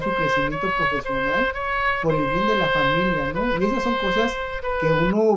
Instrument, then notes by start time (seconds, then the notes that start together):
oboe
0.00 C5
0.50 C#5
1.04 C5
1.53 C#5
2.09 C5
3.34 B4
3.59 C5
4.62 B4